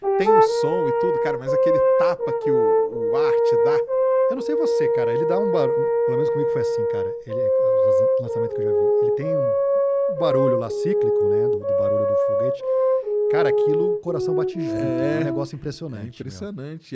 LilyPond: \new Staff \with { instrumentName = "horn" } { \time 4/4 \tempo 4 = 124 g'8 a'8 ais'2 c''4~ | c''8 ais'8 a'4 ais'2 | c''4 ais'2.~ | ais'2. c''4~ |
c''4 ais'8 gis'4. cis''4~ | cis''4 c''4 gis'2 | cis''2 c''4 gis'4~ | gis'4 fis'4 e'2 | }